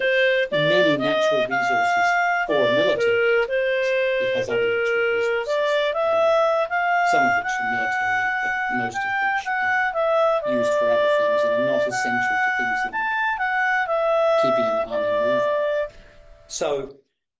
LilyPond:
\new Staff \with { instrumentName = "clarinet" } { \time 4/4 \tempo 4 = 121 c''4 d''4 dis''4 f''4~ | f''4 d''4 ais'4 c''4~ | c''4 ais'2 d''4 | e''4. f''4. fis''4~ |
fis''2 g''4 fis''4 | e''4 d''2. | fis''2 a''4 fis''4 | e''2 d''2 | }